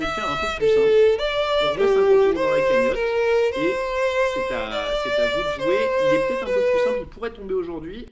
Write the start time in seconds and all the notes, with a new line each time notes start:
0.00 E5
0.60 A4
1.18 D5
1.77 G4
2.35 C5
2.94 A#4
3.51 C5
4.71 D5
5.59 C5
6.45 B4